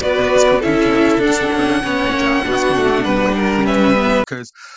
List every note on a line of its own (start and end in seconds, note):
0.00 0.62 B3
0.00 0.61 F#4
0.00 0.58 B4
0.00 0.61 D5
0.58 1.18 C#4
0.58 1.22 E4
0.58 1.79 A4
0.58 1.22 E5
1.18 1.48 D4
1.18 1.82 D4
1.18 3.65 F#5
1.52 1.83 C#4
1.82 2.10 B3
1.82 2.43 C#4
1.82 2.44 C#5
2.10 2.41 A#3
2.44 2.76 B3
2.44 3.63 D4
2.44 3.04 F#4
2.76 3.04 A3
3.04 4.24 G3
3.04 3.34 B4
3.36 3.66 A#4
3.63 3.93 C#4
3.63 4.24 B4
3.63 4.24 E5
3.94 4.24 B3